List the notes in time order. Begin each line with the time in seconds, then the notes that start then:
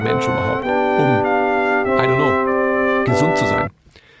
0.00 A3 C4 A4 F#5
0.61 B3 D4 G4 G5
1.23 F5
1.84 C4 E5
2.46 D5
3.06 B3 D4 E5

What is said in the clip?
Mensch überhaupt, um, I don't know, gesund zu sein.